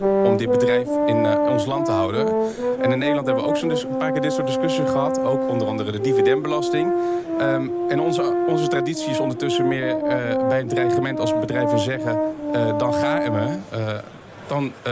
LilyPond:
\new Staff \with { instrumentName = "horn" } { \time 4/4 \tempo 4 = 141 g4 b4 d'2 | e'4 a4 b8 c'8 d'8 c'8 | d'8 b8 c'2.~ | c'2 g'4 f'4~ |
f'4 e'4 f'2~ | f'4 dis'4 f'4 dis'8 d'8 | c'4 f'4 dis'4 d'4 | dis'4 d'2. | }